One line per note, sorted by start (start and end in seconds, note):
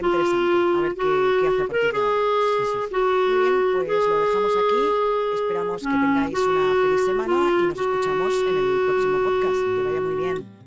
0.01 0.96 F4
0.96 1.68 F#4
1.71 1.92 A#4
1.92 2.89 G#4
2.91 3.85 F#4
3.85 5.79 G#4
5.80 6.29 C#4
6.31 7.24 F#4
7.24 7.72 F4
7.75 10.41 F#4